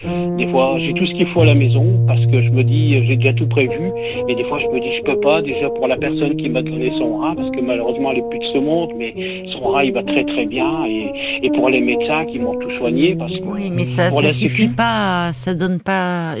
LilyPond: \new Staff \with { instrumentName = "tuba" } { \time 4/4 \tempo 4 = 131 f4. e8 f4 ais,4~ | ais,1 | ais4 b4 ais4 gis4 | ais4 dis2 dis'4 |
c'4 ais2. | fis4 g4 d'4 e'4 | cis'4 d'4 ais4 b4 | e4 fis4 b,2 | }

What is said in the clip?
des fois j'ai tout ce qu'il faut à la maison parce que je me dis euh, j'ai déjà tout prévu et des fois je me dis je peux pas déjà pour la personne qui m'a donné son rein parce que malheureusement elle est plus de ce monde mais son rein il va très très bien et, et pour les médecins qui m'ont tout soigné parce que Oui, mais ça, ça suffit sécu. pas, ça donne pas.